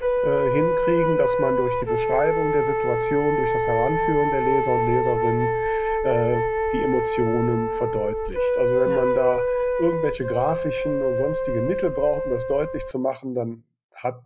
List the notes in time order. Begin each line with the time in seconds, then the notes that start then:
0.00 B4
1.85 A4
8.34 B4
10.16 C5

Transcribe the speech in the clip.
äh, hinkriegen, dass man durch die Beschreibung der Situation, durch das Heranführen der Leser und Leserinnen äh, die Emotionen verdeutlicht. Also wenn ja. man da irgendwelche grafischen und sonstige Mittel braucht, um das deutlich zu machen, dann hat